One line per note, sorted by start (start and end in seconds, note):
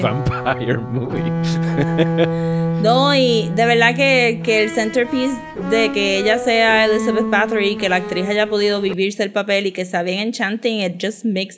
0.00 1.11 B2
1.12 4.45 E3
4.46 5.01 E4
5.01 5.57 D#4
5.60 6.13 C#4
6.13 6.68 B3
6.71 7.79 A3
7.79 8.90 G#3